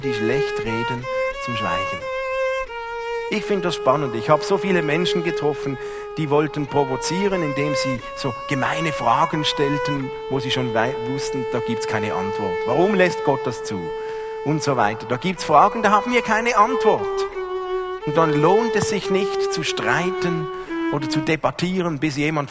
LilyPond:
\new Staff \with { instrumentName = "violin" } { \time 4/4 \tempo 4 = 90 gis'4 ais'8 c''8 cis''4 c''4 | ais'4 gis'2.~ | gis'2 ais'4 c''4 | cis''2 b'4 a'4~ |
a'1~ | a'2. b'4~ | b'4 a'8 g'8 fis'4 a'4~ | a'8 g'4 fis'4. e'8 dis'8 | }